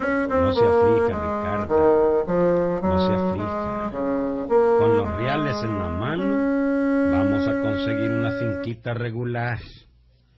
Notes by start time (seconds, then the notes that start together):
0.00 C#4
0.29 C4
0.55 A#3
1.10 G#3
1.68 D#3
2.26 F3
2.81 F#3
3.36 G#3
3.91 C#3
4.48 A#3
5.02 G#3
6.16 C#4